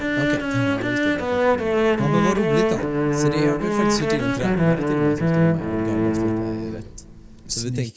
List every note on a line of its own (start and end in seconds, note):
0.00 0.40 D4
0.40 0.80 C#4
0.81 1.19 D4
1.19 1.58 B3
1.58 1.98 A3
1.98 2.36 G#3
2.36 2.76 A3
2.81 3.59 D3
3.59 3.99 G#3
4.00 4.19 A3
4.19 4.39 C#4
4.42 4.57 F#3
4.57 4.77 E3
4.77 5.17 D3
5.20 5.59 E3
5.59 6.79 A2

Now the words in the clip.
Okej, ja just det, det har du pratat om innan. Ja, men vad roligt då. Så det har vi faktiskt hyrt in en tränare till och med som ska vara med och guida oss lite i rätt. Så vi Snyggt.